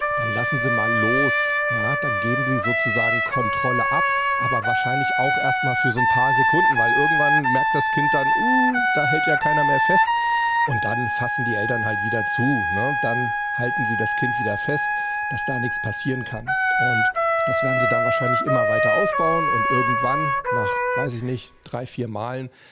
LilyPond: \new Staff \with { instrumentName = "trumpet" } { \time 4/4 \tempo 4 = 91 d''1 | e''4 cis''2 fis''4~ | fis''4 a''4~ a''16 gis''4 a''8.~ | a''4~ a''16 fis''4 a''4 ais''8.~ |
ais''16 gis''2.~ gis''8.~ | gis''1~ | gis''4 fis''4 e''2 | dis''4 cis''2 b'4 | }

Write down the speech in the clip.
dann lassen Sie mal los. Ja, dann geben Sie sozusagen Kontrolle ab, aber wahrscheinlich auch erstmal für so ein paar Sekunden, weil irgendwann merkt das Kind dann, uh, da hält ja keiner mehr fest. Und dann fassen die Eltern halt wieder zu. Ne? Dann halten sie das Kind wieder fest, dass da nichts passieren kann. Und das werden sie dann wahrscheinlich immer weiter ausbauen und irgendwann, nach, weiß ich nicht, drei, vier Malen,